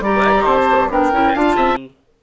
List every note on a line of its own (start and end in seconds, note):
0.00 0.44 G3
0.00 0.89 G4
0.00 0.44 D5
0.00 0.46 A#5
0.44 0.89 C4
0.44 0.88 C5
0.44 0.90 A5
0.89 1.12 B3
0.89 1.11 D4
0.89 1.33 A#4
0.89 1.35 G5
1.12 1.34 C#4
1.12 1.34 E4
1.33 1.55 D4
1.33 1.77 F4
1.33 1.55 F5
1.33 1.77 A5
1.55 1.77 C4
1.55 1.77 E5